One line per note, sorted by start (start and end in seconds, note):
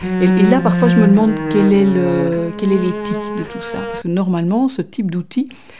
0.02 0.57 F#3
0.57 1.15 F3
1.16 1.74 D#3
1.74 2.32 C#3
2.34 3.46 G#3
3.46 4.02 A#3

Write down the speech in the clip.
Et, là, parfois, je me demande quelle est, l'éthique de tout ça. Parce que normalement, ce type d'outil